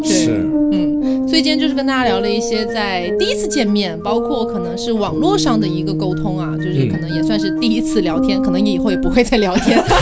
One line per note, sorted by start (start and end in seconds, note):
0.00 0.51 D#4
0.51 1.01 D4
1.01 2.02 C4
2.03 3.04 A#3
3.04 4.05 G#3
4.05 5.07 A#3
5.08 7.10 D#3
7.10 8.11 D#4
8.14 9.14 C4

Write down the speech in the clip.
是，嗯，所以今天就是跟大家聊了一些在第一次见面，包括可能是网络上的一个沟通啊，就是可能也算是第一次聊天，可能你以后也不会再聊天，